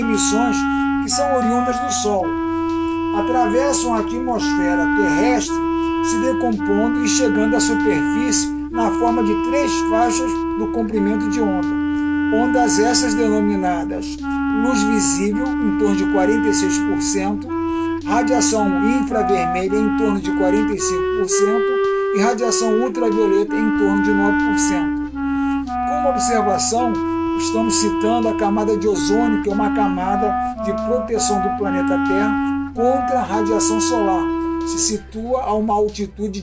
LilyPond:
\new Staff \with { instrumentName = "clarinet" } { \time 4/4 \tempo 4 = 55 cis'4 b4 e'2 | d'4 e'4 d'2 | e'2 d'2~ | d'4 cis'4 d'2 |
e'8 d'8 cis'8 b8 cis'8 d'8 fis'8 g'8~ | g'8 fis'8 e'8 d'4. cis'8 b8~ | b8 e'2 d'8 cis'8 b8 | a8 b8 cis'4 b8 e'4. | }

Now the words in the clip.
emissões que são oriundas do Sol, atravessam a atmosfera terrestre, se decompondo e chegando à superfície na forma de três faixas do comprimento de onda. Ondas essas denominadas luz visível, em torno de 46%, radiação infravermelha em torno de 45% e radiação ultravioleta em torno de 9%. Como observação, estamos citando a camada de ozônio, que é uma camada de proteção do planeta Terra contra a radiação solar. Se situa a uma altitude